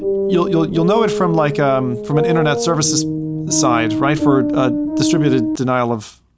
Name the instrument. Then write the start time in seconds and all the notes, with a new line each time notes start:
tuba
0.00 G3
0.73 G#3
2.10 A#3
2.80 D#3
3.47 D#4
4.18 D4
4.87 D#4